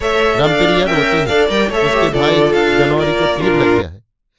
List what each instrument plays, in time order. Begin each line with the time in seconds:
0.00 cello A3, viola A4, violin C#5 E5
0.43 cello D4, violin D5 F5
0.82 cello C#4, viola A#4, violin E5 G5
1.25 cello D4, viola A4, violin D5 F5
1.49 cello G3, viola A#4, violin G5
1.69 cello A3, viola A4, violin C#5 E5
1.92 viola G4
2.11 cello D3, viola F4, violin A4 D5
2.52 cello D4, violin F5
2.98 cello A#3, violin A#4 D5
3.39 cello A#2, viola D4, violin F4 A#4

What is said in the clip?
रमप्रिया रोती है। उसके भाई गनौरी को तीर लग गया है।